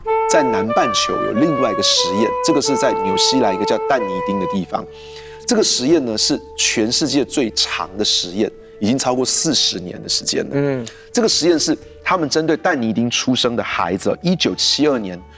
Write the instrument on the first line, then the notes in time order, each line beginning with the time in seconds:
saxophone
0.05 A4
0.66 D5
1.32 C#5
1.95 B4
2.62 A4
3.97 B4
4.59 A4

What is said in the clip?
在南半球有另外一个实验，这个是在纽西兰一个叫但尼丁的地方。这个实验呢是全世界最长的实验，已经超过四十年的时间了。嗯，这个实验是他们针对但尼丁出生的孩子，一九七二年